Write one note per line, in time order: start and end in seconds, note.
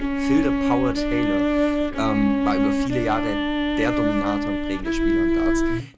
0.00 0.95 C#4
0.95 1.91 D4
1.94 2.89 C#4
2.89 4.83 D4
4.83 5.80 E4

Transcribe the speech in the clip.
Phil The Power Taylor ähm, war über viele Jahre der Dominator und prägende Spieler im Darts. Mhm.